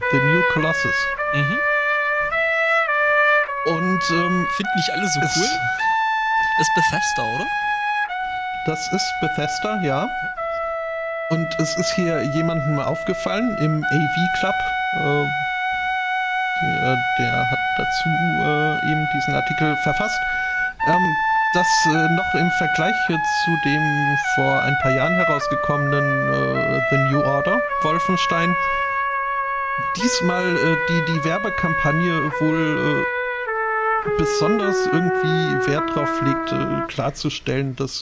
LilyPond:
\new Staff \with { instrumentName = "trumpet" } { \time 4/4 \tempo 4 = 52 b'8 cis''8 d''4 e''8 d''8 cis''4 | fis''4 a''4 gis''4 fis''4~ | fis''4 e''2. | fis''1~ |
fis''2 a''4 fis''4 | gis''4 fis''8 e''8 d''4 e''8 d''8 | cis''2 b'4 cis''4 | b'4 a'8 gis'8 fis'4 e'4 | }